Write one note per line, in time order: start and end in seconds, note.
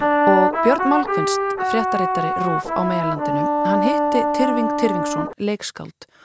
0.00 0.53 D4
0.53 0.78 E4
0.78 1.05 F#4
1.07 1.58 G4
1.58 2.64 F#4
2.66 3.17 E4
3.17 5.30 D4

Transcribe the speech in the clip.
og Björn Malkvinst, fréttarittari Rúf á meðalandinu, hann hitti Tyrfing Tyrfingsson, leikskáld